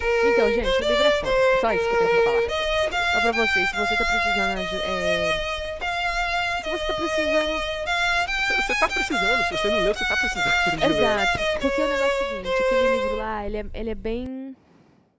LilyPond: \new Staff \with { instrumentName = "violin" } { \time 4/4 \tempo 4 = 145 ais'4. c''8 d''4 c''4 | ais'2 dis''4 f''4 | g''4 f''2 dis''4~ | dis''2 f''2 |
dis''2. f''4 | g''4 gis''8 g''8 f''4 dis''4 | fis''4 f''4 dis''4 f''8 dis''8 | cis''2 c''2 | }